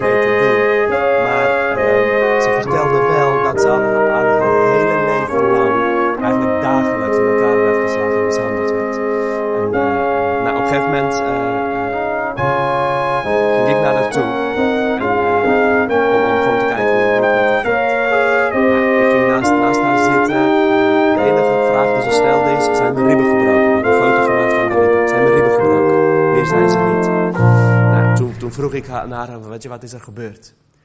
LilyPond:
<<
  \new Staff \with { instrumentName = "trumpet" } { \time 4/4 \tempo 4 = 68 dis''4 f''4 dis''4 cis''4 | ais'4 c''4 cis''4 dis''4~ | dis''2. f''4~ | f''2 gis''2 |
fis''4 f''4 g''4 gis''8 g''8 | f''4 dis''4 f''4 g''4 | f''2 dis''4 f''8 dis''8 | d''4 c''2 ais'4 | }
  \new Staff \with { instrumentName = "horn" } { \time 4/4 c''4 cis''4 c''4 gis'4 | ais'4. gis'8 g'8 f'8 dis'4 | gis'1~ | gis'2 cis''4 c''4 |
ais'4 gis'4 ais'4 c''4 | cis''4 c''4 ais'8 gis'8 g'4 | c''4 ais'8 gis'8 g'4 f'4~ | f'4 g'4 f'8 dis'8 d'4 | }
  \new Staff \with { instrumentName = "trombone" } { \time 4/4 gis'2~ gis'8 fis'8 f'4 | dis'2 cis'4 c'4~ | c'2. cis'4~ | cis'4. dis'8 f'4 dis'4 |
cis'8 dis'8 f'8 dis'8 cis'4 dis'4 | ais'8 gis'8 g'4 f'4 dis'4~ | dis'4 d'4 dis'4 c'4 | ais2 a4 f4 | }
  \new Staff \with { instrumentName = "tuba" } { \time 4/4 gis4 cis'4 gis4 cis4 | g4 gis4 ais4 c'4 | gis2. cis'4~ | cis'2 cis4 gis4 |
ais8 c'8 cis'8 c'8 ais4 gis4 | ais4 c'4 d'4 dis'4 | gis4 ais4 c'4 a4 | ais4 dis4 f4 ais,4 | }
>>